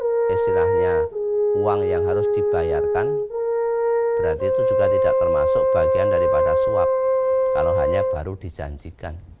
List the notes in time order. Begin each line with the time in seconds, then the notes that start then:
0.00 A#4
1.12 G#4
3.29 A#4
4.38 C5